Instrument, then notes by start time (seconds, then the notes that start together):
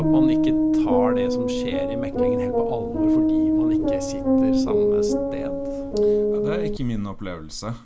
tuba
0.00 D#4
0.88 B3
1.71 C#4
2.15 B3
2.52 A#3
2.94 D#4
3.83 C#4
4.24 C4
4.67 G#3
5.09 C#4
5.92 G#3